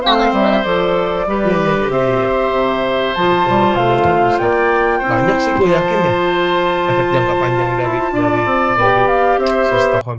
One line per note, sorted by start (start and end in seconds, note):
0.00 0.32 A3
0.00 0.65 C4
0.00 1.25 C5
0.00 0.33 F5
0.32 0.64 G3
0.32 0.63 E5
0.63 1.26 F3
0.63 1.27 A4
0.63 1.88 D5
1.26 1.89 G3
1.26 3.15 G4
1.26 1.91 B4
1.89 2.51 C4
1.89 4.41 C5
1.89 3.14 E5
2.51 3.14 C3
3.14 3.47 F3
3.14 5.04 F4
3.14 3.75 A5
3.49 3.77 G3
3.75 4.39 A3
3.75 4.37 F5
4.37 5.01 A#3
4.37 4.98 D5
4.37 5.62 G5
4.98 5.62 C4
4.98 5.65 E4
4.98 8.11 C5
5.62 7.50 F3
5.62 8.77 F4
5.62 8.78 A5
7.52 7.83 F4
7.83 8.11 E4
8.11 8.43 D4
8.11 9.39 D5
8.45 8.77 C4
8.77 9.37 B3
8.77 10.01 G4
8.77 9.07 G5
9.07 9.39 F5
9.37 9.68 C4
9.37 10.01 C5
9.37 10.01 E5
9.69 10.00 B3